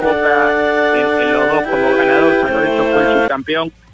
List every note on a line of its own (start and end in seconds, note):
0.00 1.64 D4
0.00 1.66 A4
0.00 1.68 D5
0.00 1.64 F#5
1.64 2.46 E4
1.64 2.48 G4
1.64 2.45 B4
1.64 2.87 G5
2.45 3.28 A3
2.45 3.28 E4
2.45 3.27 C5
2.90 3.28 F5